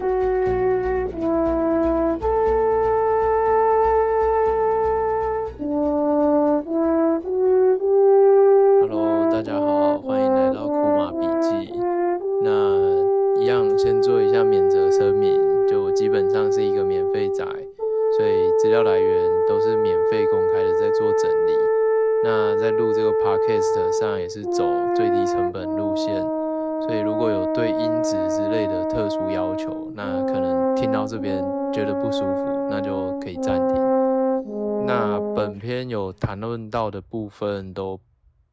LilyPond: \new Staff \with { instrumentName = "horn" } { \time 4/4 \tempo 4 = 54 fis'4 e'4 a'2~ | a'4 d'4 e'8 fis'8 g'4 | e'8 d'8 c'8 d'8 e'8 f'8 g'4~ | g'1 |
a'1~ | a'2 f'4 dis'4~ | dis'2. c'4 | cis'2 c'4 gis4 | }